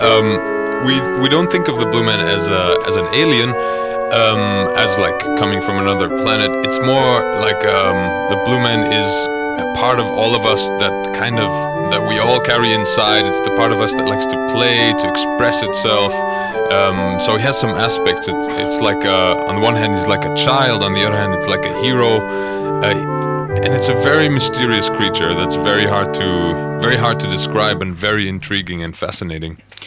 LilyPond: <<
  \new Staff \with { instrumentName = "trumpet" } { \time 4/4 \tempo 4 = 69 a'2 b'4 cis''4~ | cis''4 d''4 fis''4 e''4 | fis''4 g''4 fis''4 g''4~ | g''4 a''2 g''4 |
a''2 ais''16 b''16 a''8 g''4~ | g''4 fis''2. | d''4 b'4 a'4 g'4 | a'4 fis'2. | }
  \new Staff \with { instrumentName = "horn" } { \time 4/4 e'4 fis'8 a'4 gis'8 a'4 | cis''4 b'4 a'8 b'8 c''4~ | c''4 b'4 a'4 b'4~ | b'4 d''4. c''8 b'4 |
e''4 d''2 cis''8 d''8 | a'1~ | a'4. g'4 fis'8 d'4 | e'4 d'2. | }
  \new Staff \with { instrumentName = "trombone" } { \time 4/4 cis'2 e'2 | fis'2. g'4 | a'4 d'2.~ | d'4 fis'8 g'8 a'4 g'4~ |
g'4 fis'4 g'8 fis'8 e'8 d'8 | e'8 cis'8 d'2.~ | d'2~ d'8 c'8 b4 | a1 | }
  \new Staff \with { instrumentName = "tuba" } { \time 4/4 a8 gis8 fis4 e4 a4 | ais4 b8 cis'8 d'4 c'4 | b8 a8 b8 cis'8 d'4 b4 | g4 d8 e8 fis4 e'8 d'8 |
c'4 d'4 g4 a8 b8 | cis'8 a8 d'2 d4 | fis4 g4 d4 g,4 | cis4 d2. | }
>>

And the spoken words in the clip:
Um, we we don't think of the blue man as a as an alien. Um, as like coming from another planet, it's more like um, the blue man is a part of all of us that kind of that we all carry inside. It's the part of us that likes to play, to express itself. Um, so he has some aspects. It's it's like uh, on the one hand he's like a child, on the other hand it's like a hero, uh, and it's a very mysterious creature that's very hard to very hard to describe and very intriguing and fascinating.